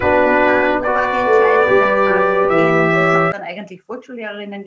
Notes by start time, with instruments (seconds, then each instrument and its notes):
0.00 tuba B3, trombone D4, horn F#4, trumpet B4
0.83 trombone F#4, horn B4, trumpet D5
1.25 tuba A3
1.65 tuba G3, trombone G4
2.07 tuba F#3
2.49 tuba E3, trumpet E5
2.92 horn C#5